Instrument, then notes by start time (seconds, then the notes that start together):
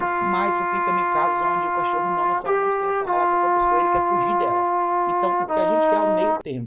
trombone
0.00 F4
2.45 G4
3.06 F4
5.48 D#4